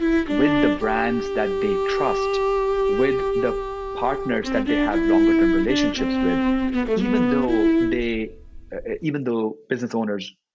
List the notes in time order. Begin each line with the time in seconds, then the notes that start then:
0.00 E4
0.27 D4
0.79 G4
4.43 C4
4.66 D4
4.91 E4
5.68 D4
5.96 C4
6.73 B3
6.87 A3
6.99 B3
7.48 E4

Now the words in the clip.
with the brands that they trust, with the partners that they have longer term relationships with, even though they, uh, even though business owners